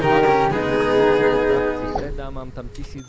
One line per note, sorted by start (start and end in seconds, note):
0.00 0.49 D#3
0.00 0.25 D#4
0.00 0.52 G4
0.00 0.49 A#4
0.26 0.50 C#4
0.49 1.97 G#3
0.49 1.98 B3
0.49 2.00 D#4
0.49 1.98 G#4